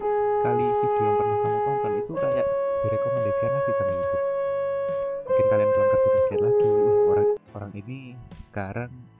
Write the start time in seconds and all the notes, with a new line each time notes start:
0.00 G#4
2.13 C#5
5.25 C5
6.31 G#4